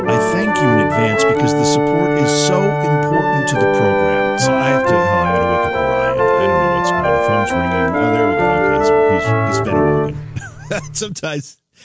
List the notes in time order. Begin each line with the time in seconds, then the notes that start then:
0.00 F#3 A3 D4 D5
0.27 E4
0.45 D4 F#4
0.69 D3
0.91 A3 A4 E5
1.15 C#4
1.33 D3 D4 F#5
3.10 F#3 A5
3.53 G3 B4 G5
4.40 C4 E4 C5
4.83 F3 F4 A5
5.25 A#3 D5 G5
5.71 E4 C5
6.16 A3 F4 A5
6.38 G3
6.60 F3
6.81 D5
6.92 E5
7.02 A#3 D5 G5
7.48 C4 E4 C5
7.70 A#4
7.91 D4 A4 F5
8.37 F3 D4
8.59 G3
8.79 A3 E5
9.23 A2 C#4
9.48 G4
9.66 D3 A3 F#4 D5